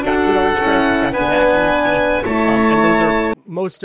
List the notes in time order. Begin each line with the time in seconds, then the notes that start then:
0.00 D4 F#4 A4 F#5
0.59 C#4 E4
1.12 B3 D4 B4 G#5
2.24 A3 E4 C#5 A5